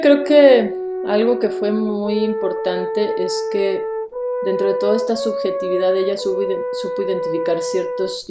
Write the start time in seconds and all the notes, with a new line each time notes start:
0.00 F#4
2.02 A4
4.11 B4
5.12 C#5
6.17 B4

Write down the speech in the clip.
creo que algo que fue muy importante es que dentro de toda esta subjetividad ella supo, identificar ciertos